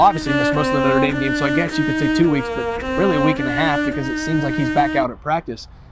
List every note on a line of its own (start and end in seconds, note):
0.00 0.26 D#4
0.26 0.54 D4
0.54 1.10 C4
1.12 1.68 D4
1.70 2.24 D#4
2.24 2.80 A#3
2.81 3.36 C4
3.36 3.92 D4
3.92 5.04 D#4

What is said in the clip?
obviously missed most of the Notre Dame game, so I guess you could say two weeks, but really a week and a half because it seems like he's back out at practice.